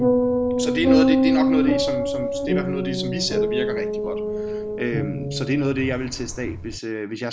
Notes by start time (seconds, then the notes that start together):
0.00 B3
0.83 C4
1.67 C#4
2.47 F#3
3.30 G#3
4.92 C#3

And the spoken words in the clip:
Ikke? Så det er, noget, det, det er nok noget af det, som, som, det er i hvert fald noget af det, som vi ser, der virker rigtig godt. Øhm, så det er noget af det, jeg vil teste af, hvis, øh, hvis jeg